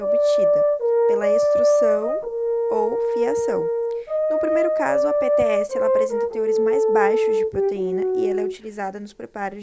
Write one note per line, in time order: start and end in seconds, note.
0.00 0.79 D5
0.79 1.20 A#4
1.20 2.01 D5
2.01 2.22 D#5
2.23 4.07 A#4
4.07 4.87 D#5
4.87 5.68 D5
5.69 6.10 C5
6.10 6.30 A#4
6.31 7.53 A4
7.53 7.73 G4
7.75 8.56 F#4